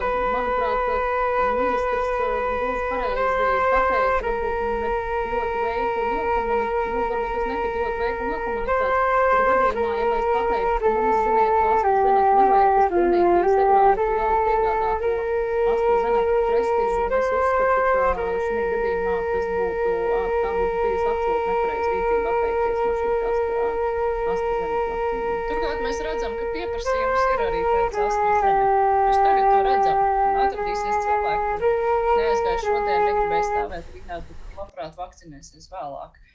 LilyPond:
\new Staff \with { instrumentName = "flute" } { \time 4/4 \tempo 4 = 57 b'2. c''4 | ais'1~ | ais'16 c''4 ais'4 a'4 g'8.~ | g'16 f'8 g'8 a'4 ais'4.~ ais'16~ |
ais'16 c''4 ais'2~ ais'8.~ | ais'1~ | ais'4. c''8 ais'8 gis'8 g'4~ | g'4 gis'4 ais'4 gis'4 | }